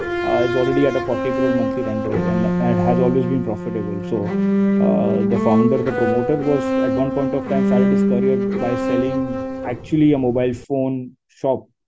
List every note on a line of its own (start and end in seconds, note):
0.00 1.06 F4
1.06 2.13 C4
2.14 4.29 F3
4.29 5.34 G3
5.34 5.88 A3
5.89 6.41 B3
6.41 7.46 C4
7.46 8.53 G3
8.57 9.64 C4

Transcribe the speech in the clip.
uh, is already at a 40 crore monthly run rate and it has always been profitable. So uh, the founder, the promoter was at one point of time started his career by selling actually a mobile phone shop